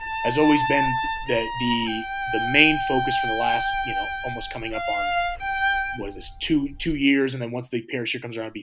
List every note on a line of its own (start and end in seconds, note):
0.00 1.26 A5
1.26 1.87 A#5
1.87 4.71 G5
4.72 5.35 F5
5.39 6.02 G5